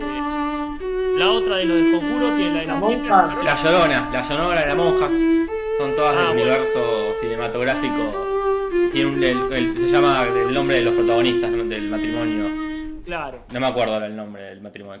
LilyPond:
\new Staff \with { instrumentName = "viola" } { \time 4/4 \tempo 4 = 148 d'2 fis'2 | e'4 d'4. cis'8 d'4~ | d'2.~ d'8 fis'8~ | fis'8 e'4 a'2~ a'8~ |
a'2. d'4 | g'4. f'8 e'8 f'8 g'8 e'8 | f'4 g'4 f'2~ | f'4 dis'2. | }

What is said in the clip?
Este, la otra de los del conjuro tiene la de la, La muñeca. monja. La Llorona, la Llorona la Monja. Son todas Ah, del bueno. universo cinematográfico. Tiene un, el- el- se llama el nombre de los protagonistas ¿no? del matrimonio. Claro. No me acuerdo ahora el nombre del matrimonio.